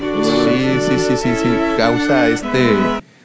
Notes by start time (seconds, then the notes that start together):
0.00 D3 D4 F#4 D5
0.61 D4 F#4 A4
1.21 C#4 E4 E5
1.79 D4 F#5
2.41 G#3 B3 B4 E5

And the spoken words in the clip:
O sea, Sí, sí, sí, sí, sí. Causa este,